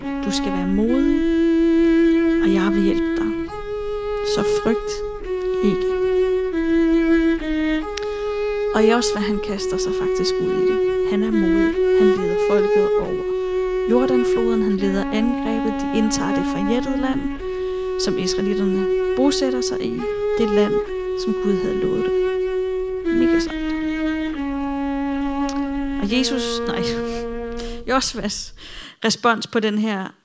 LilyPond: \new Staff \with { instrumentName = "viola" } { \time 4/4 \tempo 4 = 69 cis'4 e'2. | gis'2 fis'4. e'8~ | e'8 dis'8 gis'2 fis'4~ | fis'4 e'8 fis'8 gis'4 fis'4~ |
fis'4 cis'2. | fis'2. gis'4 | fis'2~ fis'8 e'8 dis'4 | cis'2 ais2 | }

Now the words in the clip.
Du skal være modig, og jeg vil hjælpe dig. Så frygt ikke. Og i også, hvad han kaster sig faktisk ud i det. Han er modig. Han leder folket over Jordanfloden. Han leder angrebet. De indtager det forjættede land, som israelitterne bosætter sig i. Det land, som Gud havde lovet dem. Mega sejt. Og Jesus, nej, Josvas respons på den her,